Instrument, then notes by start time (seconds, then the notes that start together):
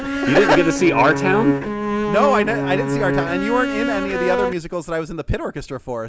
cello
0.00 C#4
0.79 C#3
1.64 G#3
2.45 C#3
3.27 C#4
4.11 B3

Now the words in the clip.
You didn't get to see Our Town. No, I, ne- I didn't see our town, and you weren't in any of the other musicals that I was in the pit orchestra for.